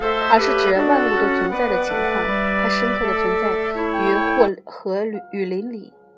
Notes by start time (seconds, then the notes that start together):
0.00 A3 A4 C5 E5
0.36 G4 B4
0.73 D4 F#4 A4 F#5
1.13 C#4
1.49 B3 B4 D5
1.88 A3
2.23 G3 E5
3.01 A3 A4
3.75 E4 C#5
3.92 G5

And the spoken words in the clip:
而是指万物都存在的情况。它深刻的存在于或和雨林里，